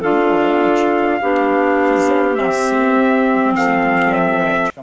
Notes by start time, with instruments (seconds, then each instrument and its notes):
0.00 bassoon D4, clarinet F4 A4, trumpet F5
1.21 bassoon B3, clarinet D4 G4
2.35 bassoon C4, clarinet C4, trumpet E5
3.53 bassoon F3, clarinet A4, trumpet F5
4.13 trumpet E5